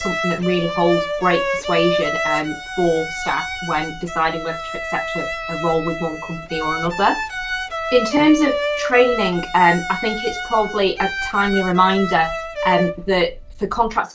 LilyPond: \new Staff \with { instrumentName = "violin" } { \time 4/4 \tempo 4 = 148 e''4 d''2 cis''4 | d''4 e''4 fis''2~ | fis''2 e''2~ | e''1 |
fis''4 a''4 fis''4 e''4 | d''2 e''4 fis''4~ | fis''2. g''4 | fis''4 e''2 d''4 | }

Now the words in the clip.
something that really holds great persuasion um, for staff when deciding whether to accept a, a, role with one company or another. In terms of training, um, I think it's probably a timely reminder um, that for contracts